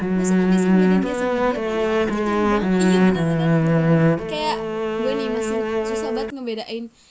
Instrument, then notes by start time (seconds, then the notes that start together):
cello
0.00 F#3
1.02 B3
1.55 A3
2.09 G#3
2.61 F#3
3.14 E3
4.18 A3